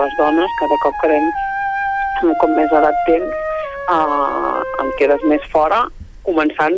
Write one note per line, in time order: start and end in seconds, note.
0.00 0.45 G#5
0.45 0.90 A#5
0.91 1.34 G#5
1.34 2.25 G5
2.27 3.18 F5
3.18 3.63 D#5
3.63 4.54 C#5
4.54 4.99 C5
5.00 5.20 A#4
5.20 5.32 C5
5.33 5.44 C#5